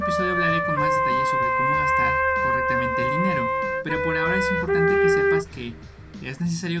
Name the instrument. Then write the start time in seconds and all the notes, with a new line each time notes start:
trumpet
0.00 D5
0.77 C5
3.88 B4
4.67 G4